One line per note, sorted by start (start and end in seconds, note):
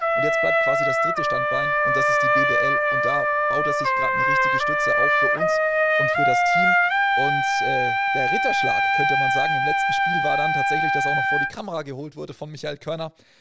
0.00 1.15 E5
1.15 3.84 D5
3.84 4.59 C5
4.59 5.36 D5
5.38 6.14 D#5
6.14 6.90 F5
6.90 11.51 G5